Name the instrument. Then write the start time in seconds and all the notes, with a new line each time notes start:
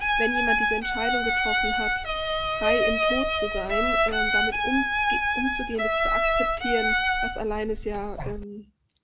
violin
0.00 G#5
0.81 F#5
2.04 D#5
3.69 E5
4.12 F#5
4.51 G#5
5.78 E5
6.59 F#5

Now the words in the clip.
wenn jemand diese Entscheidung getroffen hat, frei im Tod zu sein, ähm, damit um, umzugehen, das zu akzeptieren, das allein ist ja ähm,